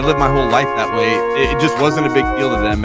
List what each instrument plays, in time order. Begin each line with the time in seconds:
0.00 tuba C#4, trombone F4, horn G#4, trumpet C#5
0.90 tuba A#3, horn A#4
1.83 tuba D#4, trombone F#4, trumpet F#5
2.29 horn C5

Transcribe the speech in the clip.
live my whole life that way. It, it, just wasn't a big deal to them,